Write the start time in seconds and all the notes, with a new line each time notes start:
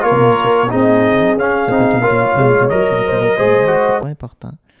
0.00 A#3 F4 A#4 C#5
0.69 C4 D#4 G#4 D#5
1.36 C#4 F5
1.69 C4 D#4
2.00 A#3 F4 C#5
2.38 G#3
2.69 F#3 A#4 D#5
3.05 C5
3.21 A#4
3.36 G#3 G#4 C5
3.67 F#4